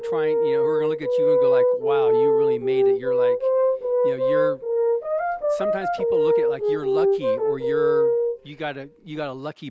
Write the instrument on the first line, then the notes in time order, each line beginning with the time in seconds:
horn
0.00 A#4
1.02 B4
1.80 A4
2.61 G4
3.03 B4
3.39 C5
3.81 B4
4.17 C5
4.62 A#4
5.02 D#5
5.19 F5
5.41 D5
5.59 D#5
5.80 F5
5.98 A#4
6.58 G#4
6.81 G4
7.21 C5
7.38 A4
7.60 A#4